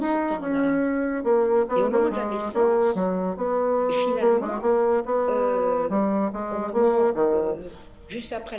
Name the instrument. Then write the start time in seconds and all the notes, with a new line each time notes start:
bassoon
0.00 D#4
0.40 C#4
1.23 A#3
1.68 B3
1.91 A#3
2.10 G#3
2.53 A#3
2.94 F#3
3.36 B3
4.20 A#3
4.40 G#3
4.61 A#3
5.05 B3
5.89 G3
6.32 G#3
6.72 A#3
7.14 D#3